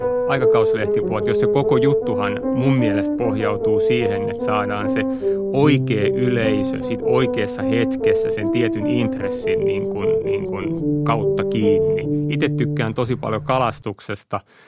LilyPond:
\new Staff \with { instrumentName = "tuba" } { \time 4/4 \tempo 4 = 150 b4 a4 gis8 fis8 gis4 | a4 b4 c'4 d'4 | c'8 ais8 a4 ais4 b4 | c'4 g4 c4 g4 |
c'4 b8 a8 b4 c'4 | a4 e'4 d'8 c'8 b8 a8 | g4 a8 g8 fis8 e8 d4 | g4 a4 d2 | }